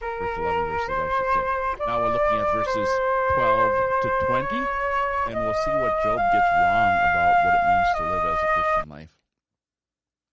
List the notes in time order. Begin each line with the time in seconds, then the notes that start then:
0.01 A#4
0.87 C5
1.78 D5
2.66 C5
4.40 C#5
5.32 D#5
6.16 F5
7.93 D#5